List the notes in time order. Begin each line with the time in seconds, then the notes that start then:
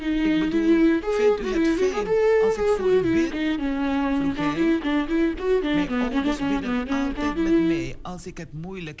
0.00 D#4
0.51 E4
1.02 G#4
1.44 F#4
1.54 E4
1.77 F#4
1.92 G#4
2.05 A4
2.56 G#4
2.79 F#4
3.03 E4
3.33 D#4
3.58 C#4
4.36 D4
4.55 E4
4.82 D4
5.08 E4
5.38 F#4
5.62 D4
5.88 B3
6.11 C#4
6.24 D4
6.37 C#4
6.63 B3
6.87 C#4
7.16 D4
7.35 E4